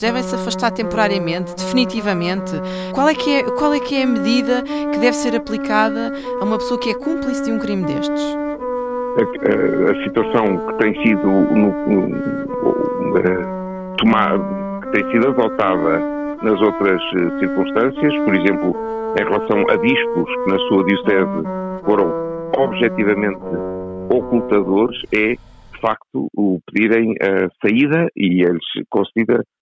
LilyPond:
\new Staff \with { instrumentName = "bassoon" } { \time 4/4 \tempo 4 = 77 fis4 f4 fis8 gis8 fis4 | b4 cis'4 d'4 cis'4 | b4 cis'4 d'4 b4 | cis'4 a4 d'4. cis'8 |
b4 fis4 g4 c'4 | d'4 e'4 cis'4 d'4 | a4 ais4 b4 g8 fis8 | e4 fis4 fis,4 b,4 | }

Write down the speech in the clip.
Devem se afastar temporariamente, definitivamente? Qual é que é, qual é que é a medida que deve ser aplicada a uma pessoa que é cúmplice de um crime destes? A, a, a situação que tem sido no, no, tomar, que tem sido adotada nas outras eh, circunstâncias, por exemplo, em relação a bispos que na sua diocese foram objetivamente ocultadores, é de facto o pedirem a saída e eles concedida